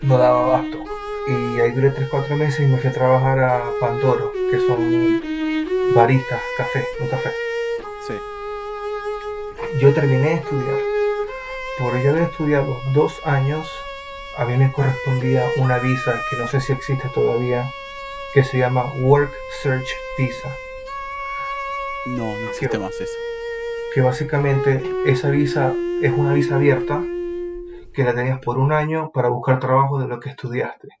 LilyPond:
\new Staff \with { instrumentName = "viola" } { \time 4/4 \tempo 4 = 69 dis'4 gis'4 ais'2 | gis'4 fis'8 e'8 dis'8 fis'8 b'4 | ais'4 gis'2 ais'4 | gis'4 c''4 cis''2~ |
cis''4 b'8 ais'8 dis''4 cis''4~ | cis''2 c''2 | cis''4. b'8 ais'2 | gis'8 fis'8 f'2. | }